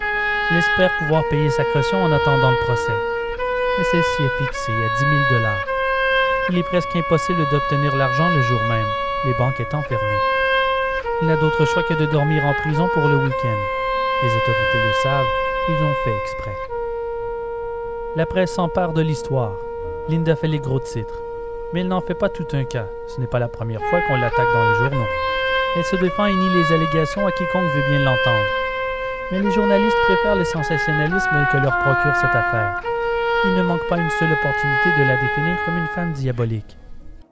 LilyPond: \new Staff \with { instrumentName = "oboe" } { \time 4/4 \tempo 4 = 53 gis'4 ais'2 b'4 | cis''4 c''8. cis''2~ cis''16~ | cis''8. c''4 ais'4 gis'8 ais'8 c''16~ | c''2~ c''8. ais'4~ ais'16~ |
ais'1~ | ais'4 gis'8 ais'8 c''4 cis''4 | c''2 ais'4 gis'8 fis'8 | f'4 ais'4 gis'2 | }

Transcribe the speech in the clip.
Elle espère pouvoir payer sa caution en attendant le procès. Mais celle-ci est fixée à dix mille dollars. Il est presque impossible d'obtenir l'argent le jour même les banques étant fermées. Il n'a d'autre choix que de dormir en prison pour le week-end. Les autorités le savent, ils ont fait exprès. La presse s'empare de l'histoire. Linda fait les gros titres. Mais elle n'en fait pas tout un cas. Ce n'est pas la première fois qu'on l'attaque dans les journaux. Elle se défend et nie les allégations à quiconque veut bien l'entendre. Mais les journalistes préfèrent le sensationnalisme que leur procure cette affaire. Il ne manque pas une seule opportunité de la définir comme une femme diabolique.